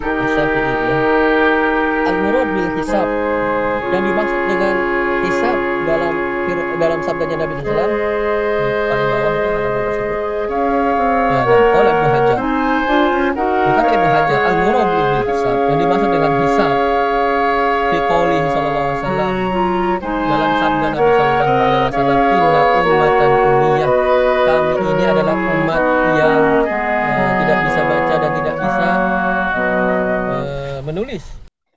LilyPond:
<<
  \new Staff \with { instrumentName = "flute" } { \time 4/4 \tempo 4 = 63 ais'2. c''4 | cis''1 | dis''2. f''4 | fis''4 gis''4 fis''8 f''8 fis''4 |
f''1 | ais''4 gis''4 fis''4 f''4 | fis''4 dis''4 cis''4 dis''4~ | dis''4 cis''2 dis''4 | }
  \new Staff \with { instrumentName = "oboe" } { \time 4/4 g'2. gis'4~ | gis'1 | c''2. cis''4~ | cis''4 c''4 ais'8 cis''4 c''8 |
cis''1~ | cis''4 c''4 cis''8 dis''8 cis''4~ | cis''4 b'4 ais'8 gis'8 fis'4 | gis'2 fis'2 | }
  \new Staff \with { instrumentName = "clarinet" } { \time 4/4 dis'1 | f'1 | gis'1 | ais'4 dis'8 f'8 fis'8 ais'8 gis'4~ |
gis'1 | fis'8 f'8 dis'4 ais'4 gis'4 | fis'2~ fis'8 e'8 dis'8 cis'8 | b2 ais4 fis4 | }
  \new Staff \with { instrumentName = "bassoon" } { \time 4/4 dis2. gis4 | cis1 | gis2. cis'8 c'8 | ais4 c'8 d'16 cis'16 dis'4 gis4 |
cis'2. cis4 | fis4 gis4 ais8 c'8 cis'8 b8 | ais4 b4 fis4 b8 ais8 | gis8 fis8 e4 fis4 b,4 | }
>>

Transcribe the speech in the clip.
Asy-Syafi'i ya. Al-murad bil hisab. Yang dimaksud dengan hisab dalam dalam sabdanya Nabi SAW di paling bawah ya halaman tersebut. Ya, nah, qala Ibnu Hajar. Berkata Ibnu Hajar, al-murad bil hisab. Yang dimaksud dengan hisab fi qaulihi sallallahu alaihi wasallam dalam sabda Nabi Shallallahu Alaihi Wasallam, Inna ummatan umiyah. Kami ini adalah umat yang uh, tidak bisa baca dan tidak bisa uh, menulis.